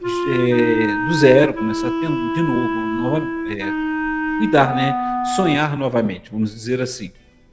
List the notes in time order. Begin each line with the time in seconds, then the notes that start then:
0.00 F4
0.49 D#4
1.53 E4
3.58 D#4
4.58 B3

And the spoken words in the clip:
é, do zero, começar tendo de novo, nova, é, cuidar, né? Sonhar novamente, vamos dizer assim.